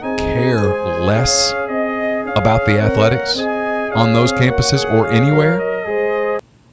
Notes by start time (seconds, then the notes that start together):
0.00 C4 D#4 G#4 G#5
0.57 G#3 G#4 C5
1.14 C#4 C#5 F5
1.67 C4 D#5
2.25 C#4 C#5 F5
2.79 C4 A#4 F#5
3.10 A#3
3.33 C4 G#4 D#5 G#5
3.90 C#4 C#5 F5
4.19 C4
4.45 A#3 F#4 F#5
4.74 G#4
5.02 G#3 F5
5.31 F#3 A#4
5.58 D#5
5.84 G#3 G#4 C5